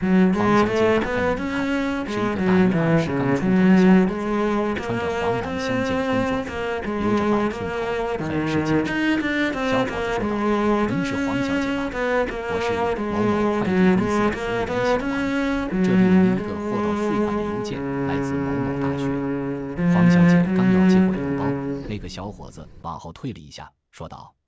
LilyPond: \new Staff \with { instrumentName = "cello" } { \time 4/4 \tempo 4 = 88 fis8 gis8 a8 b8 cis'4 gis8 fis8 | e8 cis8 fis4 gis4 ais4 | c'4. ais8 gis4 ais4 | dis4 dis'8 d'8 c'8 ais8 gis4 |
cis'4. b8 ais4 gis4 | fis8 gis8 ais8 b8 cis'4 fis4 | gis2 cis2~ | cis4 f4 fis4 cis4 | }